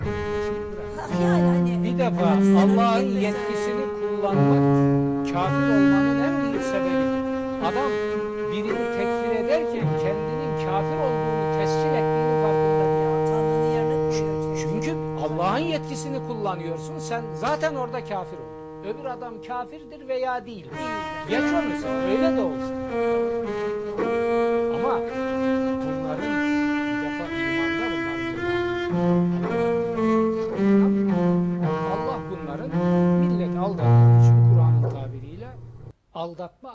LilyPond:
\new Staff \with { instrumentName = "double bass" } { \time 4/4 \tempo 4 = 55 gis4 f4 g4 gis4 | cis4 cis'4 c'4 gis4 | ais4 dis2.~ | dis1~ |
dis2. dis'8 d'8 | c'4 ais8 gis8 ais4 c'4 | d'4 e'4 f'8 f8 ais8 a8 | g8 f8 dis4 f4 ais,4 | }